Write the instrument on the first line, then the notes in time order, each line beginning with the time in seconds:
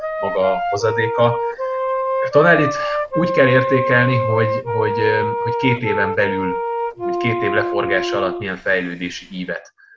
saxophone
0.00 D#5
0.40 F5
0.78 A#4
1.57 C5
2.30 D5
3.10 C5
4.63 A#4
5.80 A4
6.16 A#4
6.94 F4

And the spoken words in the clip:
maga hozadéka. Tanálit úgy kell értékelni, hogy, hogy, hogy két éven belül, vagy két év leforgása alatt milyen fejlődési ívet